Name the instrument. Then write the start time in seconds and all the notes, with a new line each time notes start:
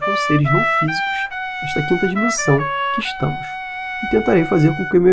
trumpet
0.00 D5
0.44 E5
0.87 G5
1.30 F#5
2.14 E5
2.37 D5
2.58 C#5
3.04 F#5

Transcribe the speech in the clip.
com seres não físicos nesta quinta dimensão que estamos, e tentarei fazer com que meu